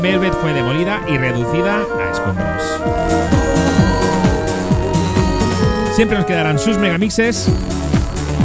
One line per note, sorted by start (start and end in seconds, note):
0.00 0.23 D4
0.00 0.71 F4
0.00 0.94 A#4
0.00 0.46 D5
0.23 0.46 D#4
0.46 0.95 F4
0.46 1.39 C5
0.71 0.94 D#4
0.94 1.40 F3
0.94 1.87 F4
0.94 1.39 A4
1.39 2.08 A#3
1.39 1.85 A#4
1.39 1.87 D5
1.87 2.35 D4
1.87 2.33 F4
1.87 2.33 A#4
2.08 2.31 G#3
2.34 2.54 G3
2.34 3.05 D#4
2.34 2.79 G4
2.34 2.80 D#5
2.54 2.77 D#3
2.79 3.26 A#3
2.79 4.65 A#4
2.79 3.25 F5
3.05 3.26 D4
3.25 5.12 D#3
3.25 5.10 D#4
3.25 4.65 G5
4.66 6.52 D#5
4.66 5.58 A#5
5.10 5.58 D#4
5.10 5.56 F#4
5.58 6.04 B3
5.58 6.97 G#4
5.58 6.05 G#5
6.05 6.51 G#3
6.05 6.53 F#5
6.51 6.97 C#4
6.51 6.97 C#5
6.51 6.97 E5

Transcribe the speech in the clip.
Velvet fue demolida y reducida a escombros. Siempre nos quedarán sus megamixes